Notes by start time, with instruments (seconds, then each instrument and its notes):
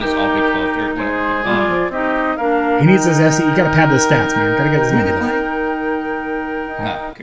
0.00 bassoon D#3, clarinet D#4, oboe G4, flute A#4
0.96 bassoon G#3, oboe G#4, flute C5
1.43 bassoon G3, clarinet F4, flute D5
1.68 bassoon F3
1.89 bassoon C4, clarinet D#4, oboe G4, flute D#5
2.36 bassoon A#3, clarinet D4, oboe A#4, flute F5
2.84 bassoon D#4, clarinet D#4, flute G5
3.80 bassoon D#3
6.66 bassoon D#4